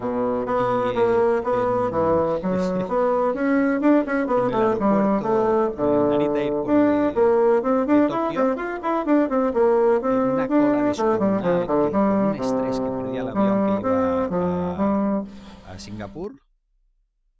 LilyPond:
\new Staff \with { instrumentName = "bassoon" } { \time 4/4 \tempo 4 = 126 b,4 b4 ais4 b4 | e4 fis4 b4 cis'4 | d'8 cis'8 b8 a8 g4 a4 | d2 d'4 ais4 |
c'8 d'8 e'8 c'8 f'8 e'8 d'8 c'8 | ais4 c'4 d'4 a8 g8 | f8 d8 g4 c2 | g4 c'4 f4 g4 | }